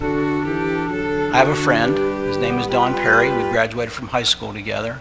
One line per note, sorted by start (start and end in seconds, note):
0.00 0.44 D3
0.00 2.46 D4
0.00 0.44 F#4
0.00 1.77 A4
0.44 0.88 E3
0.44 0.89 G4
0.88 1.33 F#3
0.88 1.33 A4
1.33 1.78 D3
1.33 1.78 F#4
1.79 3.56 G3
1.79 2.67 G4
1.79 2.68 B4
2.46 2.69 B3
2.67 3.56 F4
2.67 3.56 G4
2.67 3.56 B4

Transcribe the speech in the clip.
I have a friend. His name is Don Perry. We graduated from high school together.